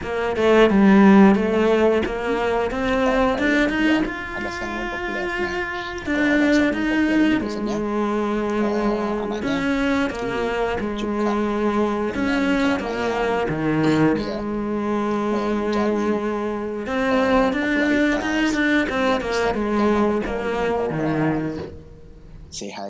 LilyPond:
\new Staff \with { instrumentName = "cello" } { \time 4/4 \tempo 4 = 89 ais8 a8 g4 a4 ais4 | c'4 d'8 dis'8 f'2~ | f'4 d'4 dis'4 gis4~ | gis2 cis'4 ais4 |
gis2 cis'4 ais4 | dis4 gis2.~ | gis4 c'4 d'4 dis'8 d'8 | c'8 ais8 gis4 ais4 dis4 | }